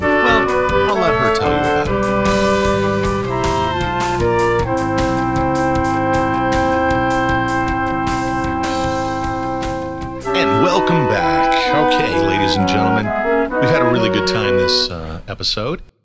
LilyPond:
<<
  \new Staff \with { instrumentName = "flute" } { \time 4/4 \tempo 4 = 129 d''2 e''4 fis''4 | d''2. ais''4 | a''4 ais''4 g''2~ | g''1~ |
g''1~ | g''2 a''2 | g''4 fis''4 gis''4 fis''4 | e''4 dis''4 cis''4 b'4 | }
  \new Staff \with { instrumentName = "oboe" } { \time 4/4 a'4 b'4 cis''4 c''4 | b'2. c''4~ | c''4 d''4 c''2~ | c''1~ |
c''1~ | c''2 e''4 b'4~ | b'2.~ b'8 ais'8 | gis'4 fis'8 gis'8 ais'4 b'4 | }
  \new Staff \with { instrumentName = "clarinet" } { \time 4/4 fis'4. g'8 a'2 | g'1 | f'2 e'2~ | e'1~ |
e'1~ | e'2 g'4 fis'4 | e'4 dis'4 e'8 dis'8 cis'4 | b8 cis'8 dis'8 e'8 fis'2 | }
  \new Staff \with { instrumentName = "bassoon" } { \time 4/4 d'8 cis'8 b4 a4 d4 | g2. e'4 | f'4 ais4 c'2~ | c'1~ |
c'1~ | c'2 cis'4 dis'4 | e'4 b4 e4 fis4 | gis8 ais8 b4 fis4 b,4 | }
>>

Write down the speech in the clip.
well, I'll let her tell you about it. And welcome back. Okay, ladies and gentlemen, we've had a really good time this uh, episode.